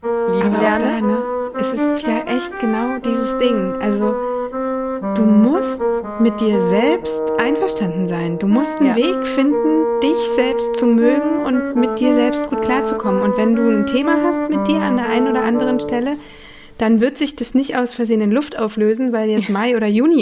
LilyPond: \new Staff \with { instrumentName = "bassoon" } { \time 4/4 \tempo 4 = 120 ais4 dis'4 b4 c'8 d'8 | dis'8 f'8 g'4 c'2 | b4 c'4 g4 c'8 ais8 | gis4 ais4 dis2~ |
dis4 dis'4 c'4 ais4~ | ais2 d'4 cis'8 a8 | d'4 a4 b4 cis'4 | d'4 g4 a4 d4 | }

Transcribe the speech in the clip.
lieben Aber lerne? Auch da, ne? Es ist wieder echt genau dieses Ding. Also, du musst mit dir selbst einverstanden sein. Du musst einen ja. Weg finden, dich selbst zu mögen und mit dir selbst gut klarzukommen. Und wenn du ein Thema hast mit dir an der einen oder anderen Stelle, dann wird sich das nicht aus Versehen in Luft auflösen, weil jetzt Mai oder Juni